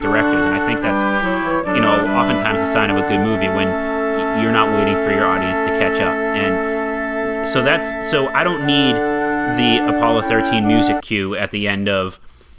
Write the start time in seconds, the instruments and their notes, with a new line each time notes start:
0.00 bassoon D3, clarinet D4, oboe F#4, flute A4
0.80 bassoon G3, oboe G4, flute B4
1.20 bassoon F#3, clarinet E4, flute C#5
1.42 bassoon E3
1.64 bassoon F#3, clarinet D4, oboe A4, flute D5
2.04 bassoon G3, oboe B4, flute E5
2.45 bassoon A3, clarinet C#4, oboe A4
2.85 bassoon D3, clarinet D4, flute F#5
3.25 bassoon A3, clarinet C#4, flute E5
8.56 bassoon D3, clarinet D4, flute F#5
9.79 bassoon D4
10.19 bassoon C#4, clarinet E4, flute G5
10.60 clarinet D4, bassoon D4, flute F#5